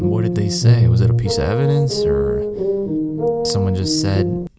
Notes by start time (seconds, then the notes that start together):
0.00 F3
0.61 A#2
1.25 A#3
1.89 G#3
2.57 G3
2.85 D#3
3.17 A#3
3.80 D#3
4.14 F3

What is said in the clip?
What did they say? Was it a piece of evidence, or someone just said